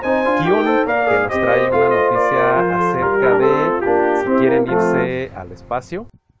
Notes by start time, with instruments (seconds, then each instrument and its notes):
0.00 tuba C4, trombone D#4, horn C5, trumpet G#5
0.24 tuba D4, trombone F4
0.44 tuba D#4, trombone G4, horn A#4, trumpet G5
0.65 trombone A4, horn C5
0.85 tuba A#3, trombone A#4, horn D5, trumpet F5
1.07 trombone G#4
1.29 tuba C4, trombone G4, horn C5, trumpet D#5
1.49 tuba A#3
1.71 tuba A3, trombone F4, trumpet F5
1.90 trumpet D#5
2.14 tuba A#3, trumpet D5
2.33 horn A#4
2.54 tuba F3, trumpet C5
2.77 horn A4
2.99 tuba G3, horn G4, trumpet A#4
3.22 trombone E4
3.31 trombone D4
3.39 tuba A3, trombone C4, trumpet A4
3.61 horn F4
3.80 tuba A#3, trombone D4, trumpet G4
4.25 trombone C4, tuba C4, horn E4
4.46 trombone A#3
4.67 tuba F3, trombone A3, horn C4, trumpet F4